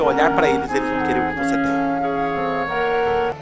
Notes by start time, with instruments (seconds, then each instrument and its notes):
0.00 bassoon A#3, clarinet C#4, oboe A#4, flute F#5
0.67 bassoon C4, clarinet D#4, oboe G#4, flute G#5
0.98 flute F#5
1.34 bassoon C#4, clarinet C#4, flute F5
2.00 clarinet G#4, oboe C#5
2.34 bassoon C4
2.67 bassoon A#3, clarinet A#4, flute F#5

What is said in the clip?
olhar para eles, eles vão querer o que você tem.